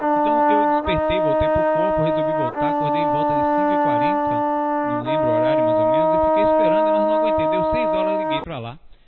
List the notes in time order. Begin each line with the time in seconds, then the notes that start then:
0.00 D4
0.83 D#4
2.53 D4
5.04 D#4